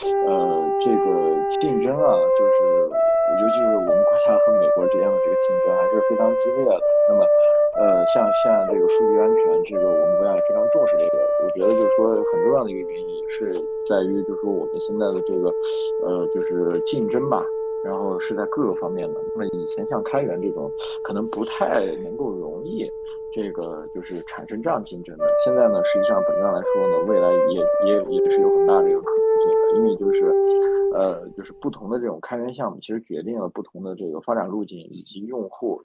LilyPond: \new Staff \with { instrumentName = "horn" } { \time 4/4 \tempo 4 = 62 g'2 c''4 e''4 | d''4 c''2 d''4 | e''4 a'4 d''2 | c''8 ais'8 a'2.~ |
a'1~ | a'1~ | a'2 d''4. b'8 | c''8 d''8 g'4 a'4 g'4 | }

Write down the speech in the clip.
呃，这个竞争啊，就是尤其是我们国家和美国之间的这个竞争还是非常激烈的。那么，呃，像像这个数据安全，这个我们国家也非常重视这个。我觉得就是说很重要的一个原因，也是在于就是说我们现在的这个呃，就是竞争吧。然后是在各个方面的。那么以前像开源这种，可能不太能够容易，这个就是产生这样竞争的。现在呢，实际上本质上来说呢，未来也也也是有很大的一个可能性的。因为就是，呃，就是不同的这种开源项目，其实决定了不同的这个发展路径以及用户。